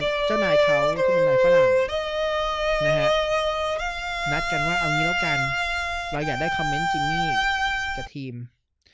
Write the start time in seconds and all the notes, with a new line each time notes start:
0.00 D5
0.96 C5
1.88 D#5
3.78 F5
6.20 G5